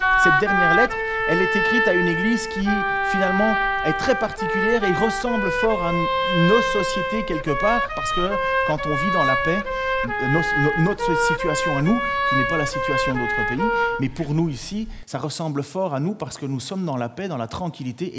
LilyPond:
\new Staff \with { instrumentName = "oboe" } { \time 4/4 \tempo 4 = 137 fis'4 g'4 a'2~ | a'2 g'2~ | g'2 a'4 g'4 | b'4 c''2.~ |
c''4 cis''4 dis''4 c''4 | cis''2 c''4 gis'4~ | gis'4 ais'4 c''4 cis''4~ | cis''4 c''4 gis'4 ais'4 | }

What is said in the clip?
cette dernière lettre, elle est écrite à une Église qui finalement est très particulière et ressemble fort à nos sociétés quelque part, parce que quand on vit dans la paix, notre situation à nous, qui n'est pas la situation d'autres pays, mais pour nous ici, ça ressemble fort à nous parce que nous sommes dans la paix, dans la tranquillité,